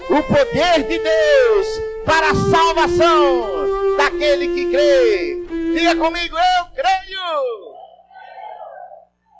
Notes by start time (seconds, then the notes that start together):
0.00 C5
0.34 A#4
0.72 A4
2.06 G4
2.74 F4
3.42 G4
4.10 F4
5.49 E4